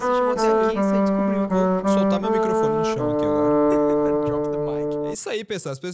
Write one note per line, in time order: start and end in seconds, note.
0.00 0.35 B3
0.36 0.73 A3
0.74 1.48 G3
1.49 1.82 F#3
1.82 2.20 G3
2.22 2.96 A3
2.97 5.15 D3